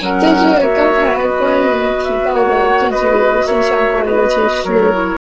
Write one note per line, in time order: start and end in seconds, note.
0.00 0.58 F#3
0.00 0.58 C#4
0.00 0.60 A#4
0.00 0.60 F#5
0.60 1.14 A#3
0.60 4.93 F#4
0.60 1.17 C#5
0.60 1.19 E5
1.14 2.29 B3
1.14 2.32 B4
1.20 2.04 D#5
2.04 2.33 E5
2.32 2.90 A#3
2.32 2.91 C#5
2.32 2.90 F#5
2.90 3.45 B3
2.90 3.46 B4
2.90 3.47 D#5
3.45 4.03 A#3
3.45 4.04 C#5
3.45 4.04 E5
4.05 4.63 B3
4.05 4.63 B4
4.05 4.64 D#5
4.63 5.17 F#3
4.63 5.17 A#4
4.63 5.17 C#5
4.93 5.17 E4